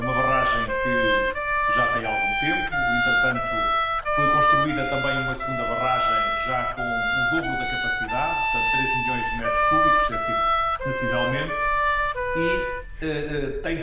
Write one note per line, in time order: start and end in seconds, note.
0.00 0.67 D5
0.67 1.34 C5
1.34 2.01 D5
2.03 2.70 G5
2.70 3.34 F5
3.34 4.01 E5
4.04 4.67 D5
4.67 5.35 F5
5.39 6.74 E5
6.76 7.42 F5
7.42 8.07 F#5
8.07 9.42 A5
9.43 10.10 D5
10.11 10.78 E5
10.80 11.47 C5
11.47 12.14 D5
12.14 12.82 B4